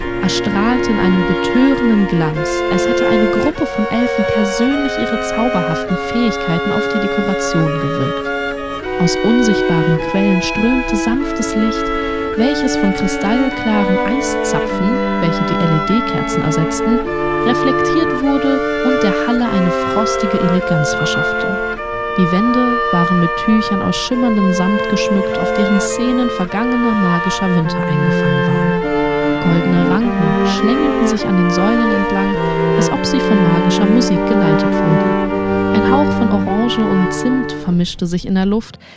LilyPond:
<<
  \new Staff \with { instrumentName = "oboe" } { \time 4/4 \tempo 4 = 51 ais'2 f''4 fis''4~ | fis''4 f''4. dis''8 f''16 dis''16 fis''8~ | fis''8 gis''4 e''4 fis''4.~ | fis''8 e''2 d''4 f''8~ |
f''8 e''4 f''4 d''4.~ | d''8 c''4 f''8 dis''8 d''4 c''8~ | c''8 f''4 dis''4 d''4 c''8~ | c''4 ais'8 a'8 ais'4 a'4 | }
  \new Staff \with { instrumentName = "violin" } { \time 4/4 f'2 c''4 cis''4 | dis''4 cis''2~ cis''8 b'8~ | b'4. a'2 b'8~ | b'4. a'2 d''8~ |
d''8 c''2 ais'4.~ | ais'8 c''2 ais'4 a'8~ | a'4. g'4 f'8 ais'4 | a'4 g'8 fis'8 g'4 fis'4 | }
  \new Staff \with { instrumentName = "viola" } { \time 4/4 cis'2 f'4 ais'4 | gis'2.~ gis'8 fis'8~ | fis'8 e'2 d'4.~ | d'4. cis'4 f'4 a'8~ |
a'8 g'4 f'2~ f'8~ | f'1~ | f'8 d'8 c'8 ais8 c'8 d'4 g'8 | d'1 | }
  \new Staff \with { instrumentName = "cello" } { \time 4/4 ais,4 ais4 a4 ais4 | c'4 cis'2~ cis'8 dis'8~ | dis'8 e'4 cis'4 d'8 cis'8 b8 | a8 g4 a4 d4 d'8~ |
d'8 c'8 ais8 a4 ais4.~ | ais8 a2 ais4 f8~ | f8 d4 g8 a8 ais4 e8 | fis4 g4 g,4 d4 | }
>>